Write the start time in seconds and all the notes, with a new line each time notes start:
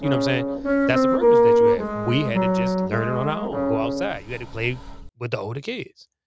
0.00 C#3
0.63 C#4
0.90 C4
1.19 A#3
1.77 G#3
2.33 F#3
2.90 G#3
3.50 C#3